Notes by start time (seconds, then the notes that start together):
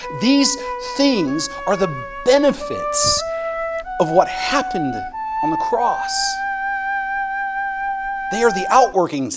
0.00 B4
1.26 C#5
2.59 D5
3.18 E5
3.83 F#5
5.11 A5
5.75 G5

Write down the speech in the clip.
These things are the benefits of what happened on the cross. They are the outworkings,